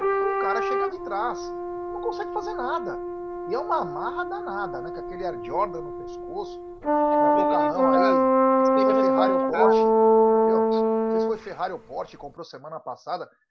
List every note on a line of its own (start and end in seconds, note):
0.00 0.90 G4
0.90 6.81 F4
6.83 7.74 D4
7.74 9.53 C4
9.53 11.35 A3